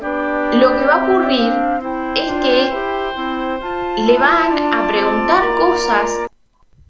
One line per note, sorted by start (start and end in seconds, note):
0.00 0.89 B3
0.00 0.90 D4
0.00 1.80 G4
0.00 0.90 D5
0.89 2.23 C4
0.89 1.36 C4
0.89 1.36 E5
1.36 1.80 D4
1.36 1.81 F5
1.80 2.25 E4
1.80 4.48 C5
1.80 3.62 G5
2.25 2.68 D4
2.25 2.70 F4
2.68 3.13 E4
2.68 3.13 G4
3.13 3.60 C4
3.13 3.58 E4
3.60 4.04 F4
3.60 6.27 F4
3.60 5.37 A5
4.04 4.49 E4
4.48 4.92 D4
4.48 6.27 D5
4.92 5.37 C4
5.37 6.27 A#3
5.37 6.27 A#5